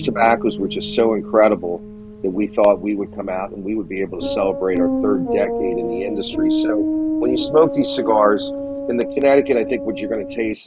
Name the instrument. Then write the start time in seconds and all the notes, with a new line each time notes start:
tuba
0.00 G#3
4.20 C#4
4.74 C4
5.25 A#3
6.33 D#4
7.37 C#4